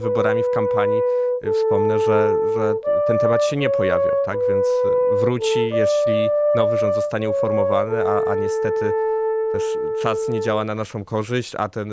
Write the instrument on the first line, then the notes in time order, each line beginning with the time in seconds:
horn
0.00 B4
1.43 A4
2.83 D5
3.57 C#5
4.29 B4
5.38 A4
5.71 D5
7.17 C#5
7.87 A4